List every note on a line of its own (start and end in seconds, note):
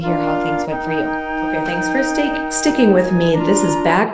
0.00 0.68 D4
0.00 0.67 F4
0.00 3.99 A#4
0.00 0.67 F5
0.67 3.34 D#4
0.67 3.32 D#4
0.67 3.00 G5
3.00 3.32 G#5
3.32 3.99 D4
3.32 3.99 F4
3.32 3.99 A#5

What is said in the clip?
hear how things went for you. Okay, thanks for stay, sticking with me. This is back